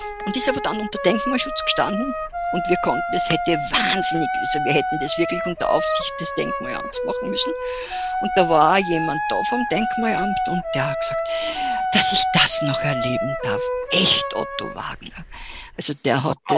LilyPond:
\new Staff \with { instrumentName = "flute" } { \time 4/4 \tempo 4 = 130 gis'2 cis''4 dis''4~ | dis''4 f''2. | fis''2. e''4 | dis''4 cis''2 b'4~ |
b'4 fis''2 gis''4~ | gis''4 fis''2 e''4~ | e''4 fis''2 e''4~ | e''4 b'4 cis''2 | }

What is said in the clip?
und ist aber dann unter Denkmalschutz gestanden und wir konnten, das hätte wahnsinnig, also wir hätten das wirklich unter Aufsicht des Denkmalamts machen müssen. Und da war jemand da vom Denkmalamt und der hat gesagt, dass ich das noch erleben darf. Echt Otto Wagner. Also der hat wow.